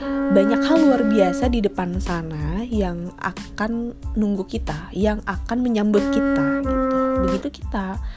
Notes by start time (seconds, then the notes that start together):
0.00 C#4
1.48 C#3
5.91 C#4
6.63 C4